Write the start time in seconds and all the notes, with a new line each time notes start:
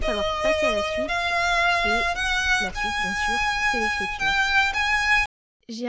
0.02 D#5
1.08 F5
2.15 F#5
2.74 G#5
4.18 G5
4.73 G#5